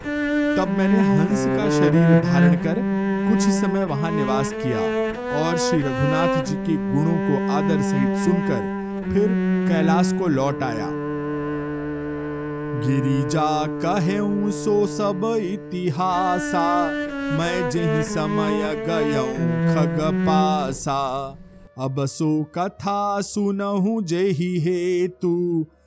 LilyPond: \new Staff \with { instrumentName = "cello" } { \time 4/4 \tempo 4 = 93 d'4 g4 c8 d8 e8 f8 | g2 gis4 a4 | b4 c'4 g2~ | g2 fis2 |
d1~ | d1~ | d4 d'4. cis'8 b8 a8 | gis4 a4 e4 fis4 | }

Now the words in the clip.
तब मैंने हंस का शरीर धारण कर कुछ समय वहाँ निवास किया और श्री रघुनाथ जी के गुणों को आदर सहित सुनकर फिर कैलाश को लौट आया। गिरिजा कहे सो सब इतिहासा, मैं जही समय गयऊ खग पासा। अब सो कथा सुनहु जेहि हेतु,